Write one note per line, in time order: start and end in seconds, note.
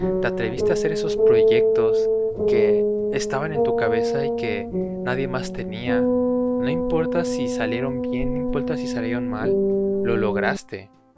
0.00 0.56 F#3
0.58 1.17 G#3
1.17 2.34 A3
2.37 3.53 G#3
3.53 4.71 A#3
4.71 5.86 F#3
5.86 9.39 B3
9.43 10.57 G3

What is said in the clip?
te atreviste a hacer esos proyectos que estaban en tu cabeza y que nadie más tenía. No importa si salieron bien, no importa si salieron mal, lo lograste.